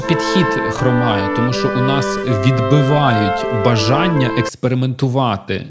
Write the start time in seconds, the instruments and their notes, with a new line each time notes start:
0.00 bassoon A3, clarinet E4, oboe A4, flute C5
0.73 bassoon B3, clarinet D4, oboe G4, flute D5
1.14 oboe A4
1.50 bassoon G3, clarinet G4, oboe B4
2.25 bassoon C4, oboe C5, flute E5
2.99 bassoon A3, clarinet A4, flute F5
3.38 clarinet G4, flute E5
3.74 clarinet E4, oboe B4, flute D5
4.14 oboe C5, flute C5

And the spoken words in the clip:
підхід хромає, тому що у нас відбивають бажання експериментувати